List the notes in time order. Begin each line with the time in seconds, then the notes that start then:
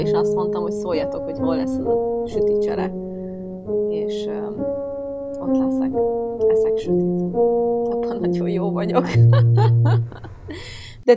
0.00 G#3
0.92 C#4
1.38 C4
1.84 A#3
2.32 G#3
2.74 F#3
3.65 G#3
4.57 C#4
5.45 C4
5.93 A#3
6.38 A3
6.86 F3
7.33 A#3
8.19 F3
9.12 A#2